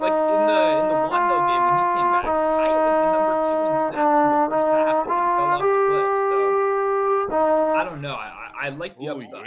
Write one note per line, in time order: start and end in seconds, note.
0.00 1.11 D#4
1.11 2.23 F4
2.25 3.93 D#4
3.94 4.49 D4
4.49 5.05 D#4
5.08 5.59 F4
5.59 7.28 G4
7.30 7.87 D#4